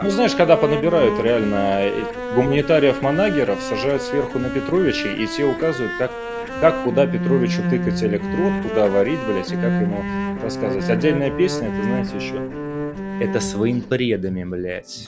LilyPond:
\new Staff \with { instrumentName = "cello" } { \time 4/4 \tempo 4 = 139 cis'4 a4 gis4 cis'4 | ais4 b4 cis'4 d'4 | c'4 b4 cis'4 d'4 | e'4 f'4 ais4 c'4 |
f2. g4 | a8 b8 c'4 f4 g4 | c4 f8 e8 d4 g4 | c4 d4 g2 | }